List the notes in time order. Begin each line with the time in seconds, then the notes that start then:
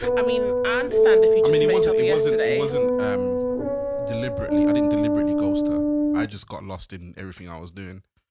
0.01 B3
0.90 A3
2.69 B3
3.59 C#4
4.48 D4